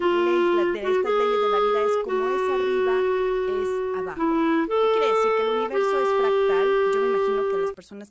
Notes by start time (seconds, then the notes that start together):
0.00 F4
0.81 F#4
1.03 G#4
2.05 F#4
4.16 E4
4.67 A4
5.71 G4